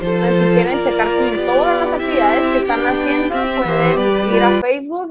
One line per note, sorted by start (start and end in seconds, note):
0.00 0.66 F3
0.00 1.98 F4
0.00 0.68 A4
0.00 0.66 C5
0.67 1.33 A#3
0.67 1.34 A#4
0.67 1.98 D5
1.34 2.00 B3
1.34 3.65 G4
1.98 2.65 C4
1.98 2.64 E4
1.98 2.64 E5
2.65 3.31 B3
2.65 3.31 D4
2.65 3.31 G5
3.31 3.64 C4
3.31 3.97 E5
3.64 3.96 E3
3.64 4.30 G4
3.64 3.98 C5
3.96 4.62 G3
3.96 4.62 B4
3.96 4.62 D5
4.30 4.62 F4